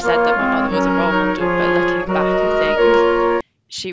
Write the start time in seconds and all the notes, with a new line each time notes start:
0.00 A#3 F4 C#5
0.35 G#3 C4
0.69 F#3 C#4 A#4
1.07 D#4
1.37 F3 F4 G#4
2.04 F#3 F#4 A#4 D#5
2.40 G#3
2.76 A#3 F4 C#5